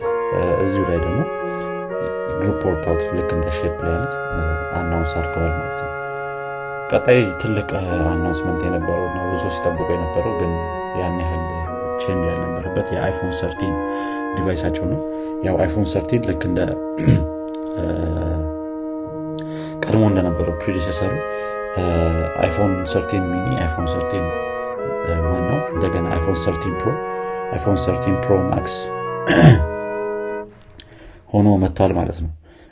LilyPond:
<<
  \new Staff \with { instrumentName = "trumpet" } { \time 4/4 \tempo 4 = 63 cis''2 dis''2 | f''1~ | f''16 fis''4 gis''4 ais''4.~ ais''16~ | ais''16 dis''4 gis''2 g''8.~ |
g''1~ | g''4 dis''2 e''4 | fis''4 dis''4 e''8 dis''8 cis''4~ | cis''4 dis''4 cis''4 b'4 | }
  \new Staff \with { instrumentName = "horn" } { \time 4/4 ais'8 c''8 cis''2 c''4 | cis''1~ | cis''16 ais'4 cis''2~ cis''8.~ | cis''16 b'4 ais'4 b'8 ais'4~ ais'16~ |
ais'1~ | ais'4 c''2 cis''4~ | cis''4 b'2. | ais'4 b'4 ais'4 gis'4 | }
  \new Staff \with { instrumentName = "trombone" } { \time 4/4 f'4 gis'4 ais'4 gis'4~ | gis'1~ | gis'16 fis'4 f'4 fis'4.~ fis'16~ | fis'4~ fis'16 e'4 f'4 dis'8.~ |
dis'1~ | dis'2 gis'2 | fis'2 e'8 fis'8 gis'4 | fis'2~ fis'8 e'8 dis'4 | }
  \new Staff \with { instrumentName = "tuba" } { \time 4/4 ais4 fis8 f8 fis8 dis8 gis4 | cis2.~ cis16 cis'8.~ | cis'16 dis'4 cis'8 b8 ais8 gis8 fis8.~ | fis16 b4 cis'4 d'4 dis'8.~ |
dis'1 | dis4 gis2 cis'8 b8 | ais4 b8 ais8 gis8 fis8 e4 | fis4 b,4 fis4 gis4 | }
>>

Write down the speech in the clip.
እዚሁ ላይ ደግሞ group workout ልክ እንደ SharePlay አይነት announce አድርገዋል ማለት ነው ቀጣይ ትልቅ announcement የነበረው እና ብዙ ሲጠብቁ የነበረው ግን ያን ያህል change ያልነበረበት የ iPhone thirteen device ኣቸው ነው። ያው iPhone thirteen ልክ እንደ ቀድሞ እንደነበረው predecessor ኡ iPhone thirteen mini iPhone thirteen ዋናው እንደገና iPhone thirteen Pro iPhone thirteen Pro Max ሆኖ መጥቷል ማለት ነው።